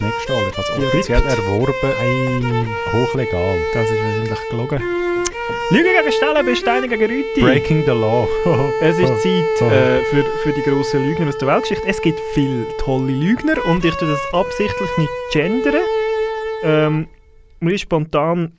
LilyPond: \new Staff \with { instrumentName = "violin" } { \time 4/4 \tempo 4 = 113 ais'8 c''8 d''8 c''8 ais'4 c''4~ | c''8 ais'16 a'16 ais'4 a'2~ | a'4 f'4 ais'4 a'4 | f'8 g'8 a'2.~ |
a'1~ | a'1~ | a'4. b'8 cis''4 b'4~ | b'4 a'2. | }